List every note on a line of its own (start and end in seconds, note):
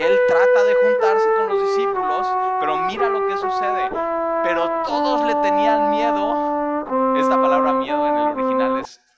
0.00 0.98 B4
0.99 1.47 A4
1.47 1.95 G4
1.95 2.93 F#4
2.96 3.42 G4
3.42 3.91 F#4
3.93 4.89 E4
4.89 6.85 D4
6.88 7.86 C4
7.86 8.33 D4
8.33 8.83 C4